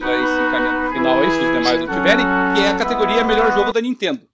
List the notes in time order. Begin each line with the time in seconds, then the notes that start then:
0.00 B3 D#4 F#4 B4
0.90 E3 E4 G#4
1.86 F#3 C#4 F#4 A4
2.80 G#3 B3 E4 B4
3.27 F#4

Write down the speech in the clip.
já ir se encaminhando pro final aí, se os demais não tiverem, que é a categoria melhor jogo da Nintendo.